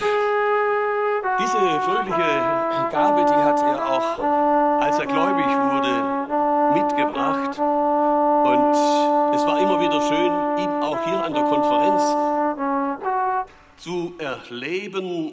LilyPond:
\new Staff \with { instrumentName = "trombone" } { \time 4/4 \tempo 4 = 143 gis'2. fis'4~ | fis'4 e'2 d'4~ | d'4 e'4 d'2 | cis'2. d'4~ |
d'4 cis'4 d'2~ | d'1~ | d'2 e'4 d'4~ | d'2 cis'4 fis'4 | }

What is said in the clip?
Diese fröhliche Gabe, die hat er auch, als er gläubig wurde, mitgebracht. Und es war immer wieder schön, ihn auch hier an der Konferenz zu erleben.